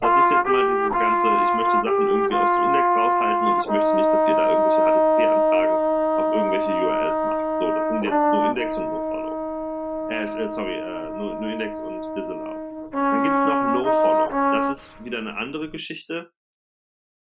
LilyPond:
\new Staff \with { instrumentName = "trombone" } { \time 4/4 \tempo 4 = 130 f'4 g'4 f'2 | g'4 f'2. | dis'1~ | dis'1~ |
dis'4. d'4 dis'4.~ | dis'1~ | dis'1 | cis'2 dis'4 cis'4 | }